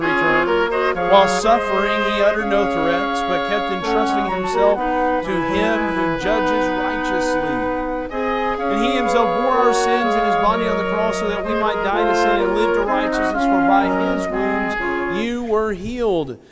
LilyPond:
<<
  \new Staff \with { instrumentName = "flute" } { \time 4/4 \tempo 4 = 126 cis''4. dis''8 f''4 dis''4~ | dis''4 f''2. | fis''4 ais''16 a''16 ais''8 fis''4 gis''4~ | gis''4 fis''2.~ |
fis''4 gis''4 f''2 | fis''4 f''4 dis''2~ | dis''4 f''4 cis''4 dis''4 | f''4 dis''2 cis''4 | }
  \new Staff \with { instrumentName = "oboe" } { \time 4/4 gis'4 ais'8 c''8 cis''4 c''4~ | c''4 cis''2.~ | cis''2 b'2~ | b'1~ |
b'4 dis''4 cis''2~ | cis''1 | c''8 ais'8 c''4 ais'4 gis'8 fis'8 | f'4 ais'4 gis'2 | }
  \new Staff \with { instrumentName = "clarinet" } { \time 4/4 f'4. fis'8 gis'2~ | gis'1 | cis'4 fis'4 dis'4 e'4~ | e'4 dis'2.~ |
dis'4 gis'2. | fis'4 gis'4 ais'2 | gis'4 f'2 dis'4 | cis'2 c'4 f'4 | }
  \new Staff \with { instrumentName = "bassoon" } { \time 4/4 cis'8 c'8 ais4 f8 fis8 gis4~ | gis4 cis'2. | a8 gis8 fis8 ais8 b4 e8 fis8 | gis8 e8 b2.~ |
b4 c'4 cis'4 b4 | ais4 gis4 fis2 | gis4 a4 ais4 c'4 | cis'4 fis4 gis4 cis4 | }
>>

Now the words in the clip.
return. While suffering, he uttered no threats, but kept entrusting himself to him who judges righteously. And he himself bore our sins in his body on the cross so that we might die to sin and live to righteousness, for by his wounds you were healed.